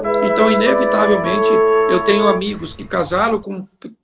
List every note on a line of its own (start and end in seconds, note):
0.00 1.20 G#3
0.00 2.43 E4
0.00 1.22 B4
0.00 0.63 E5
0.65 1.23 D5
1.22 2.43 A3
1.22 2.42 A4
1.22 2.43 C#5